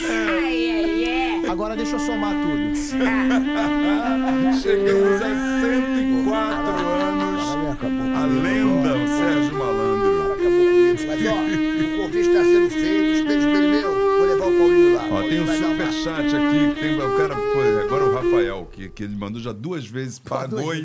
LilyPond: \new Staff \with { instrumentName = "viola" } { \time 4/4 \tempo 4 = 104 e'2. d'4~ | d'4 c'4 d'4 c'4 | g4 c'2 d'4~ | d'4. c'2 d'8~ |
d'8 g'4. f'4 dis'4~ | dis'4 f'4 dis'4 d'4 | g'4 f'4 dis'2 | d'4 dis'8 g'8 gis'4 g'8 f'8 | }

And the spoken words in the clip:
Ai, ai, é. Agora deixa eu somar tudo. Chegamos a 104 cara- anos. O cara me acabou A comigo lenda, agora, pô. Sérgio Malandro. O cara acabou comigo. Mas, ó, o convite está sendo feito. Espelho, espelho meu. Vou levar o Paulinho lá. Ó, Paulinho tem um dar uma- superchat aqui que tem. O cara, pô, agora o Rafael, que, que ele mandou já duas vezes, pagou e